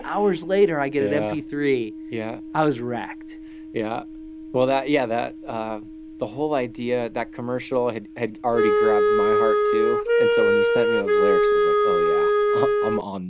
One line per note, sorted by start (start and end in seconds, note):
0.00 8.50 D#4
8.53 10.03 G#4
10.05 11.04 A#4
11.04 13.01 G#4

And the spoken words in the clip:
hours later, I get Yeah. an MP3. yeah. I was wrecked. Yeah. Well, that yeah that uh, the whole idea that commercial had had already grabbed my heart too, and so when you sent me those lyrics, it was like, oh yeah, I'm on